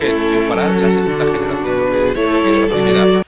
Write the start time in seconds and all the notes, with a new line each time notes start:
0.00 A3 C#4 E4 A4
0.53 F#3 F#4
1.06 D3 D4
1.35 C#3
1.61 B2 B4
1.91 G#4
2.15 A3 E4 A4 C#5
2.43 G3
2.70 F#3 F#4 D5